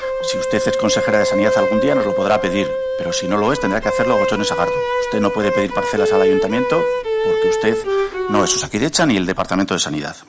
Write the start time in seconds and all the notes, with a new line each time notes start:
0.00 C5
3.50 B4
3.82 C5
4.33 B4
5.39 C5
5.70 B4
5.95 A4
6.49 B4
7.03 A4
7.84 G4
8.13 F#4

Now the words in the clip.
Si usted es consejera de Sanidad algún día nos lo podrá pedir, pero si no lo es tendrá que hacerlo Gochones Agardui. Usted no puede pedir parcelas al ayuntamiento porque usted no es Osakidecha ni el Departamento de Sanidad.